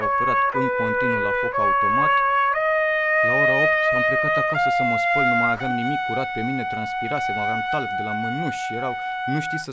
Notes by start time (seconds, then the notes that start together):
0.00 C#5
0.53 B4
1.52 C#5
2.53 D#5
4.54 F5
5.59 F#5